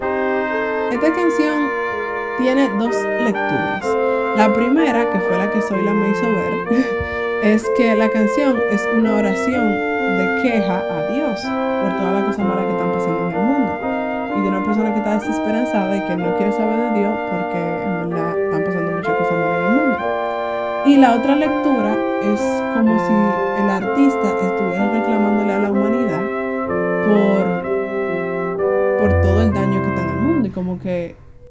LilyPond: <<
  \new Staff \with { instrumentName = "trumpet" } { \time 4/4 \tempo 4 = 63 c''4 d''2 dis''8 g''8 | f''4 d''4 c''4 d''4 | c''4 d''8 e''8 f''4 g''4~ | g''4 f''2. |
g''4 f''2 d''4 | f''4 g''2. | a''4 f''2 e''4 | d''8 e''16 f''16 e''4 d''4 c''4 | }
  \new Staff \with { instrumentName = "horn" } { \time 4/4 g'8 a'8 ais'2. | c''4 ais'4 a'4 ais'4 | c''4 ais'4 a'4 d''4 | c''8 g'8 a'4 ais'2~ |
ais'1 | c''4 d''4 c''2~ | c''4 a'4 g'2 | a'4 g'4. f'8 e'4 | }
  \new Staff \with { instrumentName = "trombone" } { \time 4/4 dis'4 f'2 dis'8 d'8 | c'4 d'8 dis'8 f'2~ | f'1 | e'4 c'4 d'8 dis'8 f'8 d'8 |
dis'4 d'2 g'4 | f'2 e'8 f'8 g'8 e'8 | f'4 c'4 d'4 c'4~ | c'2 b4 g4 | }
  \new Staff \with { instrumentName = "tuba" } { \time 4/4 c'4 ais4 gis4 g4 | a4 ais4 f4 ais4 | a4 ais8 c'8 d'8 c'8 ais4 | c'4 f4 ais8 c'8 d'8 ais8 |
dis'4 ais2~ ais16 g8. | a4 ais4 c'8 d'8 e'8 c'8 | f8 g8 a4 b4 c'4 | f4 g8 f8 g8 f,8 c4 | }
>>